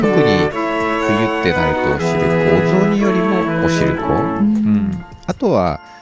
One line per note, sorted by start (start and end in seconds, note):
0.00 0.50 D3
0.00 0.50 F#4
0.00 0.50 A4
0.00 0.51 D5
0.50 1.47 A3
0.50 1.49 E4
0.50 1.49 C#5
0.50 1.01 E5
1.01 1.98 F#5
1.47 1.97 B3
1.47 1.98 D#4
1.47 1.74 B4
1.75 1.97 F#4
1.97 2.98 E3
1.97 2.97 B3
1.97 2.96 G#4
1.97 2.98 E5
2.98 3.45 A3
2.98 3.71 A3
2.98 4.48 E4
2.98 3.49 C#5
3.45 3.95 E3
3.45 3.97 B4
3.71 3.96 G#3
3.97 4.49 A2
3.97 4.47 C#4
3.97 4.47 A4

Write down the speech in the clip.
特に冬ってなるとおしるこお雑煮よりもおしるこ、ううん。んあとは、